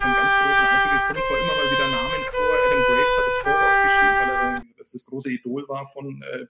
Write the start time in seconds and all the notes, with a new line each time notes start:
0.00 G4
1.15 C5
2.33 B4
3.44 G4